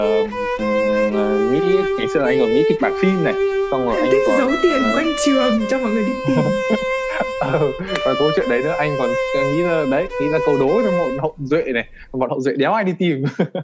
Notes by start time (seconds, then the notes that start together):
0.00 A4
0.31 B4
0.59 C5
1.11 G4
2.23 A4
2.81 G4
3.92 C5
4.47 E5
5.03 D5
5.58 C5
7.87 D5
8.40 C5
10.10 B4
10.67 C5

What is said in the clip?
uh, nghĩ ngày xưa anh còn nghĩ kịch bản phim này xong rồi anh thích còn, giấu tiền uh, quanh trường cho mọi người đi tìm. Ừ, còn câu chuyện đấy nữa anh còn nghĩ ra đấy nghĩ ra câu đố cho bọn hậu duệ này bọn hậu duệ đéo ai đi tìm.